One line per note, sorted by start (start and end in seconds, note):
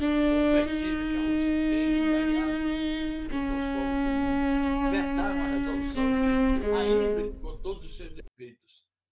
0.00 0.65 D4
0.65 3.29 D#4
3.31 5.94 C#4
5.95 6.61 C4
6.61 7.27 G#3